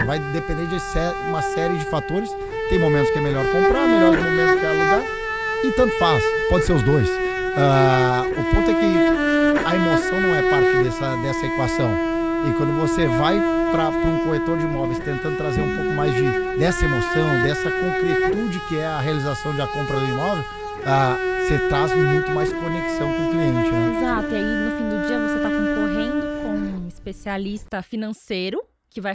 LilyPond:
\new Staff \with { instrumentName = "cello" } { \time 4/4 \tempo 4 = 72 g'2. a'4 | g'8 e'8 fis'8 g'8 a'2 | fis'2 e'4 d'8 e'8 | fis'4 e'2.~ |
e'2 fis'2 | f'4 fis'4 gis'2~ | gis'4 fis'2 e'4~ | e'4 d'2. | }